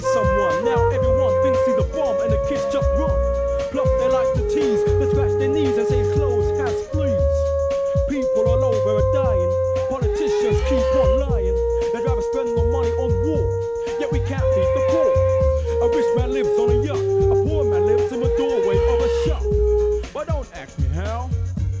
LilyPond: \new Staff \with { instrumentName = "horn" } { \time 4/4 \tempo 4 = 96 c''4 ais'8 c''4. cis''4~ | cis''2 c''4 gis'4~ | gis'2. cis''4~ | cis''4 c''2. |
gis'4 c''4 ais'2~ | ais'2. c''4~ | c''4 ais'4 gis'4 g'4 | gis'4 ais'2 gis'4 | }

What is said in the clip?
someone, now everyone thinks he's a bomb and the kids just run. Plus they like to tease, they scratch their knees and say his clothes has fleas. People all over are dying, politicians keep on lying. They'd rather spend more money on war, yet we can't feed the poor. A rich man lives on a yacht, a poor man lives in the doorway of a shop. But don't ask me how,